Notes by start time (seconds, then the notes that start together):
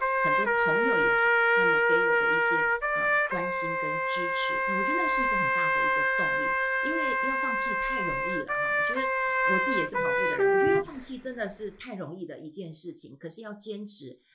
0.00 C5
0.46 A#4
2.81 D5
3.30 C5
8.48 D5
8.95 C5
9.93 B4
10.38 G4